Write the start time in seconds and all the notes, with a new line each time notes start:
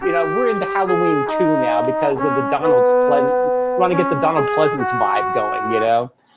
0.01 G4
0.87 G#4
1.28 D#4
2.18 C#4
2.60 B3
3.90 C#4
4.35 G#4
4.79 F#4